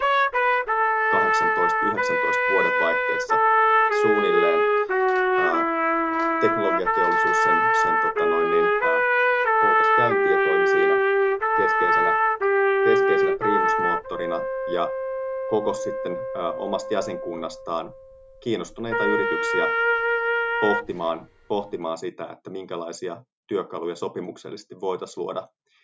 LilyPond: \new Staff \with { instrumentName = "trumpet" } { \time 4/4 \tempo 4 = 92 cis''8 b'8 a'2 b'4~ | b'4 a'4 gis'4. fis'8~ | fis'8 e'2 a'4.~ | a'8 gis'4 b'4 a'4 g'8~ |
g'4. a'4. g'4~ | g'8 a'4 c''2~ c''8~ | c''1~ | c''4 ais'2. | }